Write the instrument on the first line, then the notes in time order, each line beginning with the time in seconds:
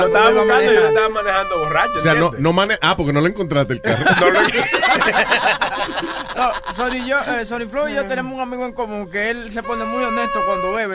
viola
0.00 A4
1.14 D5
2.23 C5
9.63 C#5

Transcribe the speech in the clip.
Lo estaba no buscando y yo lo estaba manejando borracho, O sea, no, ¿entiendes? no mane ah, porque no le encontraste el carro. No lo- No, Sony, y yo, eh, Sony Flow y yo tenemos un amigo en común que él se pone muy honesto cuando bebe.